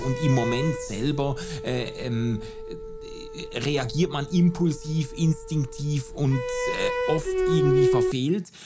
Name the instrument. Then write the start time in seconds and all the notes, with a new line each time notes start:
viola
0.00 B4
0.88 A4
6.31 B4
7.24 F#4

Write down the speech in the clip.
Und im Moment selber äh, ähm, reagiert man impulsiv, instinktiv und äh, oft irgendwie verfehlt.